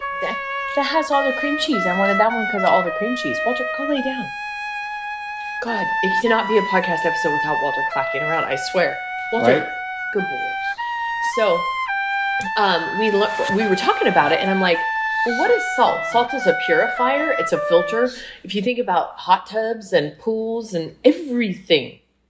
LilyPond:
\new Staff \with { instrumentName = "trumpet" } { \time 4/4 \tempo 4 = 106 cis''2 dis''4 e''4 | fis''8 e''8 dis''2 gis''4~ | gis''2 a''4 b''4 | a''2 e''4 fis''4~ |
fis''2 g''4 ais''4 | c'''4 g''4 a''2 | g''2 a''4 fis''4 | e''8 fis''16 g''16 fis''4 e''4 d''4 | }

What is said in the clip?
that, that has all the cream cheese. I wanted that one because of all the cream cheese. Walter, go lay down. God, it cannot be a podcast episode without Walter clacking around. I swear, Walter, Right. good boy. So, um, we le- we were talking about it, and I'm like, well, what is salt? Salt is a purifier. It's a filter. If you think about hot tubs and pools and everything,